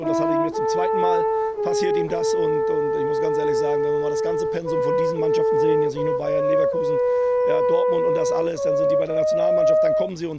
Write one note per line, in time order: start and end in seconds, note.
0.01 0.52 E4
0.52 1.55 A4
1.55 2.07 G#4
2.08 4.64 A4
4.64 5.15 B4
5.15 5.93 A4
5.95 6.21 B4
6.22 6.72 C#5
6.72 8.53 B4
8.54 9.06 C#5
9.06 10.09 D#5